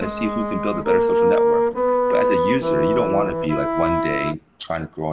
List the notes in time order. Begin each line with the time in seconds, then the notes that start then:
0.00 G#3
0.84 A#3
1.74 B3
2.60 E3
3.47 E4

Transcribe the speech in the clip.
Let's see who can build a better social network. But as a user, you don't want to be like one day trying to grow